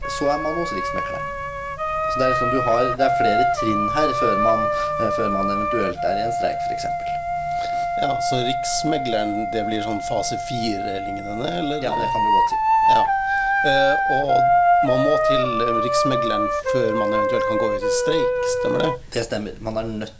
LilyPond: \new Staff \with { instrumentName = "flute" } { \time 4/4 \tempo 4 = 101 cis''2. dis''4~ | dis''4 f''4 d''2~ | d''2 f''2~ | f''1~ |
f''1 | ais''4 a''4 g''2 | f''4 dis''4 d''2 | c''2 b'2 | }